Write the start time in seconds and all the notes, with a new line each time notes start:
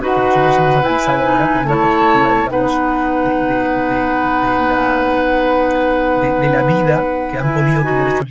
0.00 D#4 F#4 B4 F#5
0.82 E4 G#5
1.23 D#4
1.63 A3 E4 C#5 A5
2.47 B3 D#4 B4 F#5
7.39 E4 G#5
7.82 D#4 F#4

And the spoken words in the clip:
los que nosotros hemos analizado ahora con una perspectiva, digamos, de, de, de, la, de, la vida que han podido tener estos